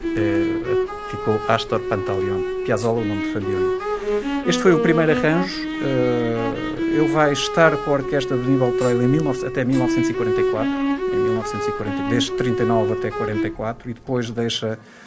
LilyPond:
\new Staff \with { instrumentName = "viola" } { \time 4/4 \tempo 4 = 142 e'4. fis'8 gis'2 | fis'2. dis'4 | fis'4 gis'8 gis8 cis'8 b8 ais4 | b8 cis'8 dis'2 cis'8 dis'8 |
e'4 gis'2 fis'4~ | fis'2. e'4 | fis'4 cis'4 fis'4 gis'4 | cis'4 fis'2 gis'8 e'8 | }